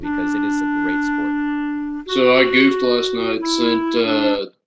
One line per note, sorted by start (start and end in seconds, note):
0.02 2.04 D4
2.06 3.38 F#4
3.38 4.03 E4
4.03 4.36 D4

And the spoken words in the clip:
Because it is a great sport. So I goofed last night, sent uh,